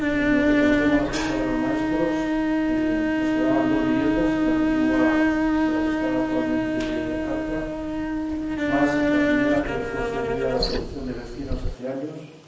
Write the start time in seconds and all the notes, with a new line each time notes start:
0.00 D4
1.12 D#4
8.57 D4
9.67 A#3